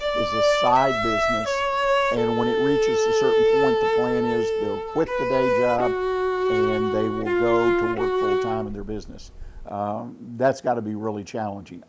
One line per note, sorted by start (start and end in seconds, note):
0.00 0.72 D5
0.76 1.45 E5
1.45 2.16 C#5
2.16 5.05 A4
5.06 5.79 B4
5.80 7.24 F#4
7.25 7.97 F4
7.97 8.69 F#4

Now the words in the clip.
as a side business. And when it reaches a certain point, the plan is they'll quit the day job and they will go to work full time in their business. Um, that's got to be really challenging.